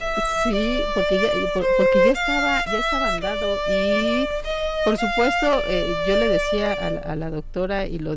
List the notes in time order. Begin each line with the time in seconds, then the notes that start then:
0.00 E5
0.52 D5
1.61 C5
2.14 F5
2.66 E5
3.21 D5
4.44 D#5
4.97 F5
5.50 D5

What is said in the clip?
de la Sí, porque ya, porque ya estaba, ya estaba andado y por supuesto, eh, yo le decía a la, a la, doctora y lo